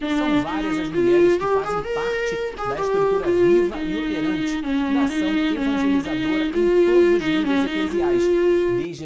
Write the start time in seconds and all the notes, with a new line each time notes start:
0.01 D4
0.45 D#4
0.93 F4
1.40 G4
1.64 G#4
1.84 A#4
2.57 G#4
2.76 G4
3.23 F4
3.73 D#4
4.63 C#4
5.09 D#4
5.55 C#4
6.04 D#4
6.53 F4
7.20 D#4
7.44 C#4
7.66 D#4
7.91 F4